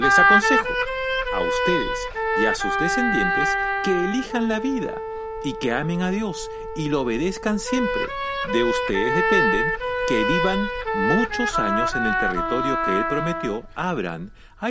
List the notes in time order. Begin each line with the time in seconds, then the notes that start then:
0.00 G4
0.41 A4
0.64 B4
0.85 C5
1.25 B4
2.14 A4
2.59 G4
4.28 A4
7.65 B4
8.07 C#5
8.47 B4
8.93 A4
9.79 B4
10.85 A4
11.30 G#4
11.52 E4
11.91 F#4
12.34 E4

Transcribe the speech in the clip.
les aconsejo a ustedes y a sus descendientes que elijan la vida y que amen a Dios y lo obedezcan siempre. De ustedes dependen que vivan muchos años en el territorio que Él prometió a Abraham, a